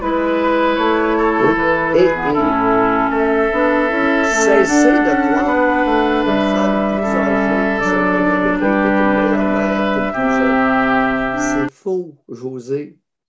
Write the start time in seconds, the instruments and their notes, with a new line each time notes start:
0.00 bassoon G#3, clarinet E4, flute B4, oboe B4
0.75 bassoon A3, flute C#5
1.17 oboe A4
1.55 bassoon E3, flute B4
1.96 oboe G#4
2.14 clarinet B3
2.33 bassoon A2, clarinet C#4, oboe E4, flute A4
3.10 bassoon A3, oboe A4, flute E5
3.51 bassoon B3, clarinet D4
3.88 bassoon C#4, clarinet E4
4.31 bassoon A3, clarinet C#4
4.67 bassoon D4, clarinet D4, flute F#5
5.05 bassoon C#4
5.45 bassoon B3, oboe B4
5.85 bassoon A3
6.24 bassoon G3, flute E5
7.02 clarinet C#4, oboe A4
7.79 bassoon F#3, clarinet D4, flute D5
8.60 bassoon G3, oboe G4, flute B4
9.31 flute E5
9.38 oboe B4
10.12 bassoon C3, clarinet C4, oboe G4
11.32 clarinet D4